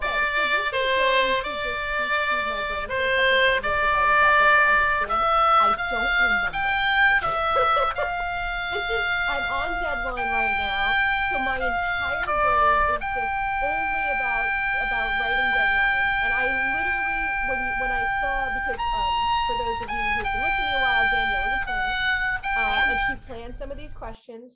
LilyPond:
\new Staff \with { instrumentName = "oboe" } { \time 4/4 \tempo 4 = 83 d''4 c''4 d''2 | c''4 d''2 e''4 | f''4 g''4 e''4 f''4~ | f''2 g''2 |
f''4 d''4 g''2~ | g''1~ | g''2 ais''4. gis''8 | g''2 fis''4 g''4 | }